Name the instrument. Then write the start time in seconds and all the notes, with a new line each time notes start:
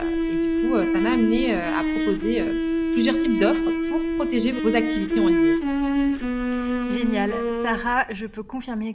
viola
0.00 E4
1.62 D#4
2.21 E4
4.51 D#4
5.10 E4
5.61 C#4
6.21 B3
7.29 A#3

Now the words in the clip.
et, du coup, ça m'a amené à proposer plusieurs types d'offres pour protéger vos activités en ligne. Génial. Sarah, je peux confirmer